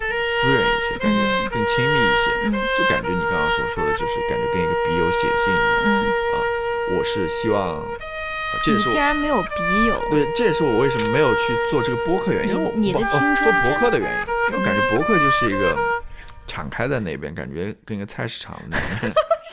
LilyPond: \new Staff \with { instrumentName = "oboe" } { \time 4/4 \tempo 4 = 120 ais'2 c''4 ais'4~ | ais'4 c''4 ais'4. a'8 | ais'1~ | ais'1 |
dis''2. d''4 | ais'1~ | ais'2 g'2 | gis'8 ais'8 c''4 d''4 c''8 ais'8 | }